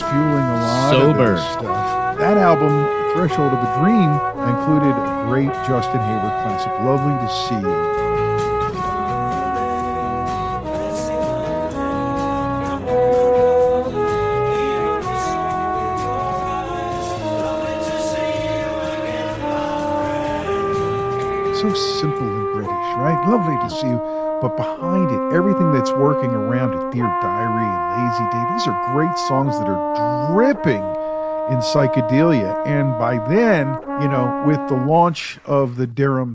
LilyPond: \new Staff \with { instrumentName = "trombone" } { \time 4/4 \tempo 4 = 55 e'4. fis'8 gis'4 fis'4 | cis'4 fis'2 gis'4 | fis'4.~ fis'16 dis'4 cis'4 b16~ | b8. gis'4 fis'4. f'8 dis'16~ |
dis'4.~ dis'16 d'4 g'4~ g'16~ | g'8. f'4 dis'4 c'4~ c'16~ | c'8. f'2~ f'16 d'4 | dis'2. cis'4 | }